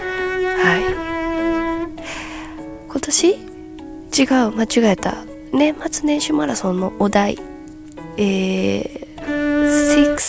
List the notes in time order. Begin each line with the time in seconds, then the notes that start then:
0.00 F#4
0.93 E4
1.84 D#4
9.26 D4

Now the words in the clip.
はい。今年違う間違えた。年末年始マラソンのお題。えー、6